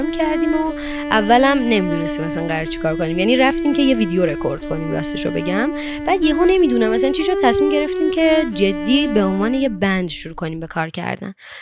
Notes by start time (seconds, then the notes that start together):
0.00 E4
0.67 D4
2.63 E4
4.59 D4
6.22 E4
6.55 F#4
7.18 G4
7.83 F#4
8.18 E4
8.51 D4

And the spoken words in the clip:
می‌کردیم و اولم نمی‌دونستیم مثلا قرار چی کار کنیم. یعنی رفتیم که یه ویدیو رکورد کنیم راستش رو بگم. بعد یهو نمی‌دونم مثلا چی شد تصمیم گرفتیم که جدی به عنوان یه بند شروع کنیم به کار کردن.